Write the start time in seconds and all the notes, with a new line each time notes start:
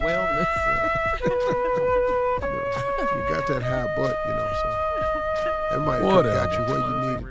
0.00 E5
1.19 B4
2.40 C#5
3.61 D#5